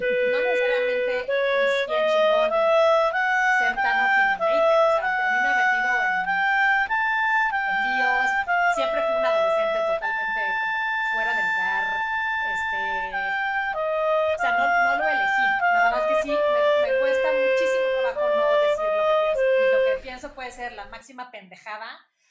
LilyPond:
\new Staff \with { instrumentName = "clarinet" } { \time 4/4 \tempo 4 = 96 b'2 cis''4 dis''4 | e''4 fis''4 g''4 e''4 | fis''2 g''4 a''4 | g''4. f''8 e''2 |
a''1~ | a''4 g''4 dis''4 f''4 | g''4 f''8 dis''8 d''4 c''4~ | c''4 d''4 dis''4 c''4 | }